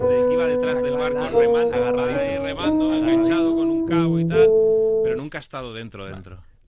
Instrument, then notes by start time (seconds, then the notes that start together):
tuba
0.00 B3
1.32 A#3
1.72 B3
2.11 C#4
2.62 D#4
3.04 E4
3.88 E3
4.32 A3